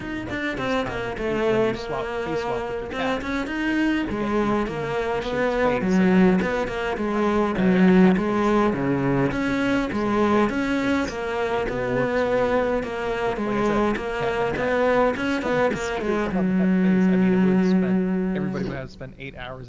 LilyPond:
\new Staff \with { instrumentName = "cello" } { \time 4/4 \tempo 4 = 103 dis'8 d'8 c'8 ais8 a4 ais4~ | ais4 c'8 cis'8 dis'4 gis4 | ais4 b4 fis4 b8 ais8 | gis4 fis4 gis4 cis4 |
cis'4 gis4 cis'4 ais4 | b2 ais4 gis4 | ais4 b4 cis'8 b8 ais8 gis8 | fis1 | }